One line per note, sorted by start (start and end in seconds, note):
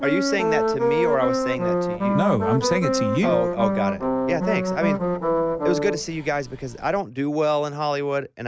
0.00 0.36 C#4
0.36 0.76 A3
0.78 1.18 A#3
1.19 1.58 C4
1.58 1.98 F3
1.98 2.38 G3
2.39 2.59 A3
2.60 2.80 B3
2.80 3.20 C4
3.21 3.56 F3
3.56 3.96 G3
3.99 4.39 C3
4.39 4.79 F#3
4.80 4.98 G3
4.98 5.18 F3
5.20 5.58 E3
5.58 5.98 D3